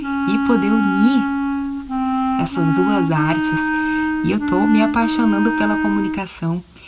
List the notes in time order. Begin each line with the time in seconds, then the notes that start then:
0.00 C#4
1.86 C4
2.50 C#4
3.11 D#4
4.36 D4
4.96 D#4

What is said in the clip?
e poder unir essas duas artes. E eu estou me apaixonando pela comunicação